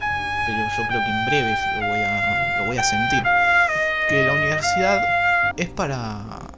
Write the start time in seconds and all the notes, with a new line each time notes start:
0.00 G#5
0.89 G5
1.81 F5
2.77 G5
3.23 F5
3.68 D#5
4.62 F5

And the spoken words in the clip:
pero yo creo que en breves lo voy a, lo voy a sentir. Que la universidad es para